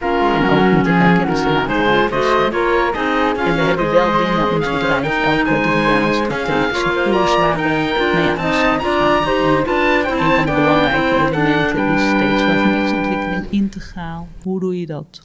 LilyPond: <<
  \new Staff \with { instrumentName = "oboe" } { \time 4/4 \tempo 4 = 143 ais'2 gis'4 ais'4 | c''4 dis''4 cis''4 dis''4 | f''4 dis''2 f''4 | g''4 gis''2 f''4~ |
f''4 ais''4 g''2 | a''4 ais''2 a''4 | g''16 a''8. g''2 fis''4 | g''1 | }
  \new Staff \with { instrumentName = "flute" } { \time 4/4 f'4 fis'4 gis'4 fis'4 | gis'4 c''4 ais'4 gis'4~ | gis'8 ais'8 c''2 cis''8 c''8 | ais'4 c''2 gis'4 |
cis''8 c''8 d''4 ais'2 | dis''4 d''4 c''4 b'4 | c''4 d''4 c''4 a'4 | b'1 | }
  \new Staff \with { instrumentName = "clarinet" } { \time 4/4 cis'1 | dis'8 f'8 fis'4 f'4 dis'4 | f'8 fis'8 gis'2. | dis'2. cis'8 dis'8 |
f'2 dis'4 f'4 | dis'4 f'4 g'4 f'4 | e'4 d'4 e'4 d'4~ | d'1 | }
  \new Staff \with { instrumentName = "cello" } { \time 4/4 ais8 gis8 fis4 f4 dis4 | gis4 a4 ais4 c'4 | cis'4 gis2 cis'4 | dis'4 gis2 cis'8 c'8 |
ais2 dis'4 d'4 | c'4 d'4 dis'4 d'4 | c'4 b4 c'4 d'4 | g1 | }
>>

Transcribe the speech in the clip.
En ook met elkaar kennis te laten uitwisselen. En we hebben wel binnen ons bedrijf elke drie jaar een strategische koers waar we mee aan de slag gaan. En een van de belangrijke elementen is steeds wel gebiedsontwikkeling integraal. Hoe doe je dat?